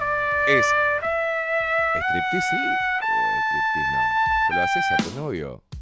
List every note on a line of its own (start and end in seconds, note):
0.00 1.00 D5
1.01 2.00 E5
2.00 3.00 F#5
3.00 4.50 A5
4.50 5.00 G5